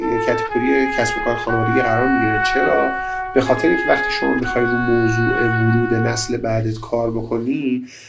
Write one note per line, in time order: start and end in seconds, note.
0.00 0.49 A4
0.49 1.47 G#4
1.47 3.43 F#4
3.43 4.42 G#4
4.42 6.39 F#4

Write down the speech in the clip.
کتگوری کسب و کار خانوادگی قرار می‌گیرن. چرا؟ به خاطر اینکه وقتی شما می‌خوای رو موضوع ورود نسل بعدت کار بکنی